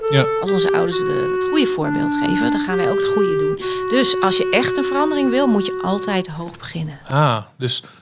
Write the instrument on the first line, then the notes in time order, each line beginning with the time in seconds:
clarinet
0.00 A4
0.45 G4
0.89 F#4
1.79 D4
2.69 G4
3.59 F#4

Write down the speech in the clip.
Ja. Als onze ouders de, het goede voorbeeld geven, dan gaan wij ook het goede doen. Dus als je echt een verandering wil, moet je altijd hoog beginnen. Ah, dus